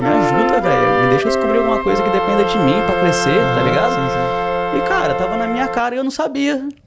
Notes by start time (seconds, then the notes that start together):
0.00 D4 F4 A4 F5
0.30 C4
0.59 B3 G4 D5
1.21 C4 C5 E5
1.85 F3 A4 F5